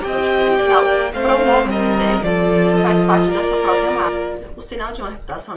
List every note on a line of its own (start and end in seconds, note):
0.00 0.59 C4
0.00 1.09 G4
0.00 0.57 D#5
0.00 1.12 G5
0.57 1.12 A#3
0.57 1.11 D5
1.12 1.65 A3
1.12 2.22 C4
1.12 1.69 C5
1.12 1.67 F5
1.65 2.19 G3
1.65 2.25 A#4
1.65 2.23 D#5
2.22 3.31 F3
2.22 4.42 F4
2.22 3.27 A4
2.22 2.76 D5
2.76 3.30 D#5
3.27 4.41 A#3
3.27 4.36 A#4
3.27 4.39 D5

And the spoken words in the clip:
o seu diferencial, promova essa ideia, que faz parte da sua própria marca. O sinal de uma reputação